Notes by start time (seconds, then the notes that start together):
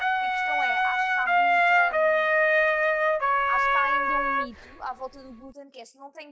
0.00 F#5
1.26 F5
1.92 D#5
3.20 C#5